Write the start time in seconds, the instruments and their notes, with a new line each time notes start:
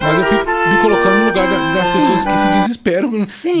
0.00 bassoon E4, clarinet A4, oboe C5, flute G5
0.21 clarinet G4, oboe A#4
0.44 clarinet F4, bassoon F4, oboe A4, flute A5
0.87 bassoon A#3, oboe D5, flute G5
1.34 bassoon C4, clarinet E4, oboe C5
1.78 bassoon F3, clarinet F4, flute A5
2.02 clarinet E4
2.24 bassoon G3, clarinet D4, oboe B4, flute G5